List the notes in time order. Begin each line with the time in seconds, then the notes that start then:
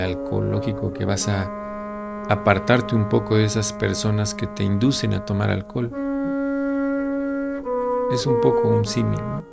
0.00 C#3
1.18 G#3
5.89 C#4
7.63 B3
8.25 A#3
8.83 G#3